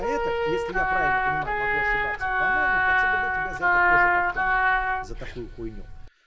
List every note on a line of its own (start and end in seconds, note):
0.00 0.72 A#4
0.73 1.45 F#4
1.45 2.17 G#4
2.19 3.60 F#4
3.60 4.32 F4
4.35 5.07 F#4